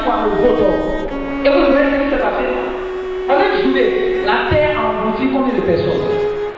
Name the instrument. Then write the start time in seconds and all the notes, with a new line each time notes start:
viola
0.00 D#4
1.09 C#4
2.19 F#4
5.49 G#4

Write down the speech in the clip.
par le vôtre. Et vous voyez ce qui s'est passé En une journée, la terre a englouti combien de personnes?